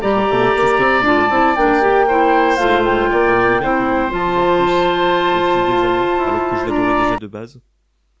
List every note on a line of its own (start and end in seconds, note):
0.00 0.28 G3
0.00 1.03 G4
0.00 2.06 D5
0.00 1.03 A#5
0.29 0.55 A3
0.55 0.78 A#3
0.78 1.01 C4
1.01 1.27 D4
1.01 1.30 F4
1.01 1.55 A5
1.30 1.55 C4
1.30 1.55 E4
1.55 2.57 A#3
1.55 1.81 D4
1.55 2.56 G5
1.81 2.07 G4
2.07 2.58 E4
2.07 3.10 C5
2.56 3.09 A3
2.56 3.60 F4
2.56 2.82 F5
2.84 4.12 G5
3.10 3.63 A#3
3.10 3.61 D5
3.62 4.12 C4
3.62 4.09 E4
3.62 6.70 C5
4.09 5.66 F3
4.09 7.17 F4
4.09 6.69 A5
5.66 6.17 F4
6.17 6.67 E4
6.67 7.18 D4
6.67 7.18 D5
6.67 7.18 A#5